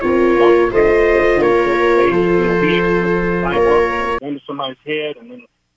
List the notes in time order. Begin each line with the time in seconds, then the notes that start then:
0.00 C4 F4 A#4 C#5
0.36 A#3
0.71 A3 F4 C5 D#5
1.39 A#3 A#4 C#5
2.10 F3 A4 C5
3.50 A#3 A#4 C#5